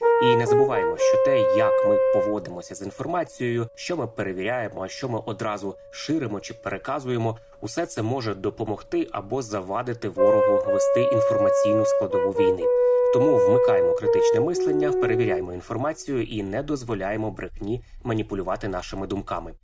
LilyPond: \new Staff \with { instrumentName = "horn" } { \time 4/4 \tempo 4 = 124 ais'4 gis'8 ais'8 c''2~ | c''4 cis''2.~ | cis''1~ | cis''1~ |
cis''1~ | cis''4 c''4 cis''2~ | cis''4 b'8 ais'8 b'2~ | b'4 ais'4 fis'2 | }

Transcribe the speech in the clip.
І не забуваємо, що те, як ми поводимося з інформацією, що ми перевіряємо, що ми одразу ширимо чи переказуємо, усе це може допомогти або завадити ворогу вести інформаційну складову війни. Тому вмикаємо критичне мислення, перевіряємо інформацію і не дозволяємо брехні маніпулювати нашими думками.